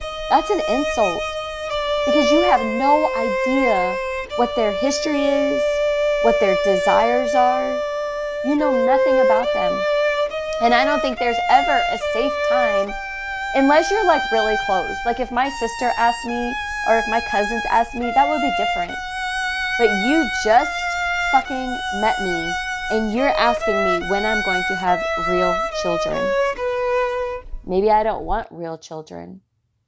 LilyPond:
\new Staff \with { instrumentName = "violin" } { \time 4/4 \tempo 4 = 70 dis''2 d''4 c''4~ | c''4 d''2.~ | d''2 c''4 d''4 | dis''4 f''4 d''4 g''4~ |
g''2 ais''4 gis''4~ | gis''4 f''4 fis''2 | f''4 fis''2 dis''8 e''8 | fis''4 e''4 dis''8 cis''8 b'4 | }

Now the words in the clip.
That's an insult because you have no idea what their history is, what their desires are. You know nothing about them. And I don't think there's ever a safe time unless you're like really close. Like if my sister asked me or if my cousins asked me, that would be different. But you just fucking met me and you're asking me when I'm going to have real children. Maybe I don't want real children.